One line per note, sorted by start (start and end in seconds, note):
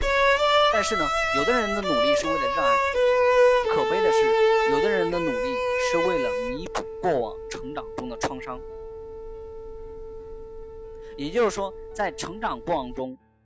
0.02 0.37 C#5
0.37 0.72 D5
0.72 1.81 E5
1.83 2.19 D5
2.24 2.94 C#5
2.94 3.64 B4
3.64 5.11 A4
5.12 6.57 B4
6.57 12.97 A4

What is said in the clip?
但是呢，有的人的努力是为了热爱，可悲的是，有的人的努力是为了弥补过往成长中的创伤。也就是说，在成长过程中，